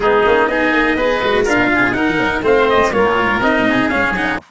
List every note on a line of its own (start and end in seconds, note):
0.00 0.24 G#3
0.00 0.23 B3
0.00 0.49 D#4
0.00 0.47 G#4
0.25 0.48 A#3
0.25 0.49 C#4
0.47 0.72 B3
0.47 0.97 D#4
0.47 0.96 G#4
0.47 1.44 D#5
0.72 0.95 A#3
0.95 1.20 B3
0.95 1.21 G#4
0.95 1.44 B4
1.22 1.47 G#3
1.22 1.46 F#4
1.44 1.91 D4
1.44 1.94 F4
1.44 1.68 A#4
1.44 1.92 F5
1.74 1.96 G#4
1.91 2.40 D#4
1.91 2.42 D#4
1.91 2.43 A#4
1.91 2.41 F#5
2.42 2.91 A3
2.42 2.91 C4
2.42 2.92 C5
2.42 2.69 F5
2.69 2.93 D#5
2.92 3.40 A#3
2.92 3.42 F4
2.92 3.69 A#4
2.92 3.41 C#5
3.40 3.89 C4
3.40 3.91 D#4
3.40 3.89 D#5
3.69 4.39 G#4
3.89 4.38 C#4
3.89 4.15 C#4
3.89 4.13 F5
4.16 4.39 D#4
4.16 4.39 F#5